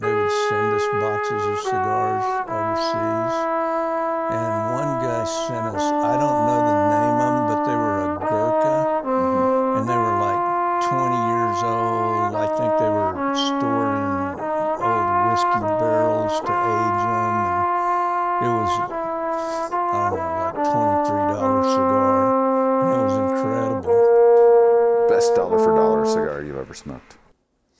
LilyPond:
\new Staff \with { instrumentName = "trombone" } { \time 4/4 \tempo 4 = 73 gis'2 fis'4 e'4~ | e'2. d'4~ | d'2 dis'4 c'4 | f'2. dis'4 |
cis'4. dis'8 f'4 dis'4 | f'2. e'4 | f'8 e'8 d'4 c'2~ | c'4 ais2 a4 | }